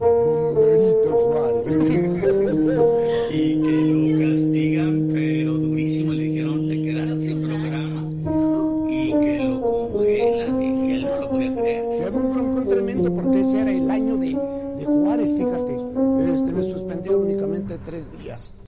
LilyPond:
\new Staff \with { instrumentName = "tuba" } { \time 4/4 \tempo 4 = 109 ais4 a4 ais4 dis8 f8 | g8 dis8 ais4 dis2~ | dis1~ | dis2. dis'4~ |
dis'8 d'8 c'8 ais8 gis8 ais8 c'4 | cis'8 c'8 ais4 c'4 g8 f8 | c'2 cis'4 d'4 | b4 c'4 fis4 g4 | }